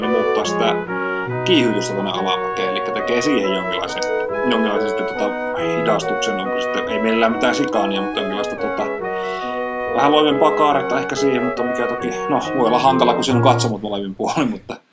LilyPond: <<
  \new Staff \with { instrumentName = "trumpet" } { \time 4/4 \tempo 4 = 140 d''4 cis''8 b'8 ais'4 b'4~ | b'4 cis''2 dis''4 | e''4 fis''4 gis''4 fis''4~ | fis''4 e''4 fis''4 dis''4 |
e''4 fis''4 gis''2 | fis''8 e''8 dis''8 e''8 dis''2 | e''4 fis''4 e''4 dis''4 | cis''4 dis''8 cis''8 c''4 ais'4 | }
  \new Staff \with { instrumentName = "horn" } { \time 4/4 fis'4 gis'4 fis'2~ | fis'4 ais'4 cis''4. b'8~ | b'8 ais'8 b'2 cis''4 | b'2 cis''4 b'4~ |
b'8 ais'8 b'2 e''8 dis''8 | cis''8 b'8 ais'4 b'2~ | b'4 ais'4 b'8 cis''8 dis''8 b'8 | ais'4 c''8 ais'8 a'4 f'4 | }
  \new Staff \with { instrumentName = "trombone" } { \time 4/4 b4 gis4 cis'4 dis'4~ | dis'4 fis'2. | e'4 dis'4 e'2 | dis'4 gis'4 fis'2 |
e'4 fis'4 e'8 fis'8 gis'4 | cis'4 fis'2. | gis'4 cis'4 gis'4 fis'4~ | fis'2 c'8 cis'16 dis'16 cis'4 | }
  \new Staff \with { instrumentName = "tuba" } { \time 4/4 b8 a8 f4 fis4 b,4~ | b,4 fis4 ais4 b4 | cis'4 b8 a8 gis4 a4 | b4 e4 ais4 b4 |
cis'4 dis'4 e'8 dis'8 cis'8 b8 | ais8 gis8 fis4 b4 ais4 | gis4 fis4 gis8 ais8 b4 | fis4 dis4 f4 ais,4 | }
>>